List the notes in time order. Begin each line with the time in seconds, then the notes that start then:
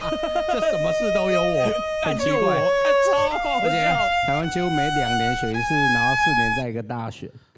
0.00 D#5
2.19 C#5
3.31 F5
4.43 F#5
5.53 G#5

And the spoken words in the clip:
这什么事都有我，干救我，超好笑。台湾几乎每两年选一次，然后四年在一个大选。